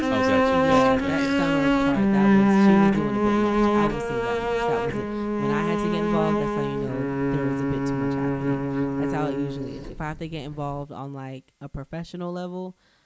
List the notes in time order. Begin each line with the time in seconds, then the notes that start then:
0.00 C4
0.99 C#4
1.94 G3
2.94 G#3
3.90 A#3
4.91 G#3
6.88 C#3